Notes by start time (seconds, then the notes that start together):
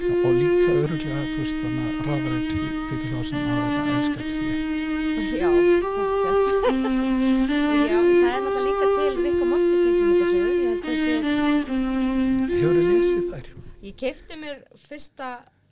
0.00 F4
0.86 D#4
3.32 D4
4.18 D#4
5.40 F4
5.81 G4
6.66 C4
7.48 D4
7.88 F4
8.32 G4
9.15 F4
10.83 D#4
11.22 D4
11.67 C4
12.48 F4